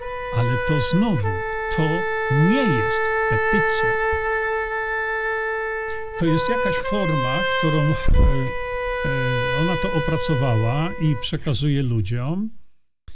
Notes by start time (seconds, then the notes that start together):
0.00 B4
1.23 A4
6.25 B4
6.83 C5
8.13 B4